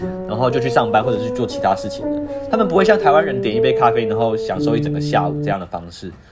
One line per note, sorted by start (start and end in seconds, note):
0.00 0.49 F#3
0.49 1.00 A#3
1.02 1.50 B3
1.50 2.00 C#4
2.01 2.26 D4
2.26 2.50 C#4
2.50 2.76 B3
2.76 3.00 A3
3.00 3.50 G3
3.52 4.53 A3
4.55 5.53 D3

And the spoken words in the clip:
然后就去上班或者是做其他事情的。他们不会像台湾人点一杯咖啡，然后享受一整个下午这样的方式。